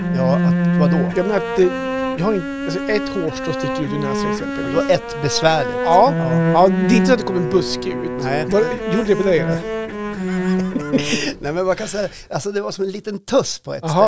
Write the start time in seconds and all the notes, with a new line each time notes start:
0.00 F3
1.12 A#3
1.61 C4
2.21 C#4
3.29 C4
3.85 G#3
4.39 C#4
4.94 A#3
5.49 B3
6.05 E3
6.59 F#3
7.12 B2
8.52 B3
8.78 A3
9.06 G#3
9.36 E3
9.61 A3
9.91 G#3
10.16 F#3
10.73 D3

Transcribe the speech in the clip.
Ja, att vadå? Jag menar att det, jag har inte, alltså ett hårstrå sticker ut ur näsan exempelvis. Du har ett besvärligt. Ja, Ja. ja, det är inte så att det kommer en buske ut. Nej. Var, gjorde det på dig eller? Nej, men man kan säga, alltså det var som en liten tuss på ett Jaha,